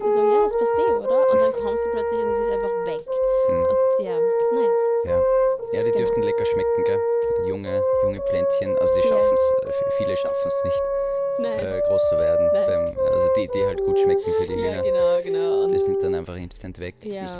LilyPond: \new Staff \with { instrumentName = "horn" } { \time 4/4 \tempo 4 = 118 gis'4 ais'4 c''4 ais'4~ | ais'2 c''2 | ais'2 c''4 ais'4~ | ais'2. c''4 |
cis''4 c''2 cis''4~ | cis''2. d''4~ | d''4. c''4 b'8 g'4 | a'8 ais'8 c''4 g'2 | }